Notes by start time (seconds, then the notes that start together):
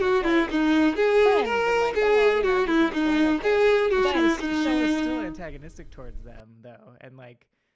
0.00 F#4
0.24 E4
0.51 D#4
0.96 G#4
1.45 A#4
1.94 G#4
2.43 F#4
2.67 E4
2.92 D#4
3.42 G#4
3.90 F#4
4.14 E4
4.39 D#4